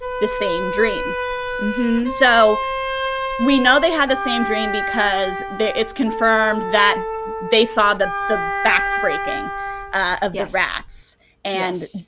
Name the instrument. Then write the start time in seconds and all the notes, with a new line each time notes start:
oboe
0.00 B4
2.04 C5
4.06 G4
6.04 A4
7.99 G4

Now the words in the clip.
the same dream. Mhm. So we know they had the same dream because they, it's confirmed that they saw the the backs breaking uh, of Yes. the rats and Yes.